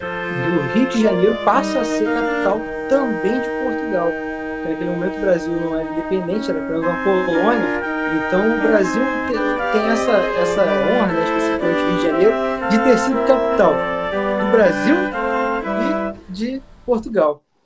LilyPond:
<<
  \new Staff \with { instrumentName = "clarinet" } { \time 4/4 \tempo 4 = 119 c''2 d''4 dis''4 | f''4 g''2.~ | g''1~ | g''4. gis''2 g''8~ |
g''4. gis''4 g''8 f''8 dis''8~ | dis''8 d''4. c''4 d''4 | e''4 f''4 e''4 d''4~ | d''4 g''4 f''4 e''4 | }
  \new Staff \with { instrumentName = "trumpet" } { \time 4/4 a'2 ais'2~ | ais'1~ | ais'1~ | ais'4. c''4 ais'4.~ |
ais'4. c''4 d''4. | c''4 b'4 a'4 g'4~ | g'4 a'4 e'4 a'4 | g'8 a'8 b'4 c''4 b'4 | }
  \new Staff \with { instrumentName = "cello" } { \time 4/4 f'2. dis'4~ | dis'8 d'8 dis'2.~ | dis'1~ | dis'2~ dis'8 f'4 dis'8~ |
dis'2~ dis'8 d'8 g'4 | gis'4 g'8 f'8 e'4 d'4 | c'1 | b4 d'4 c'4 e'4 | }
  \new Staff \with { instrumentName = "bassoon" } { \time 4/4 f2 ais8 gis8 g8 dis8 | ais4 dis2.~ | dis2.~ dis8 dis'8~ | dis'8 cis'4 c'4 d'4 dis'8~ |
dis'4 d'8 c'4 b4 c'8~ | c'8 f8 g4 a4 b4 | c'4 a4 ais4 f4 | g2 a4 g4 | }
>>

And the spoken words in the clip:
o Rio de Janeiro passa a ser capital também de Portugal. Porque naquele momento o Brasil não era independente, era apenas uma colônia. Então o Brasil tem essa, essa honra, né, especificamente o Rio de Janeiro, de ter sido capital do Brasil e de Portugal.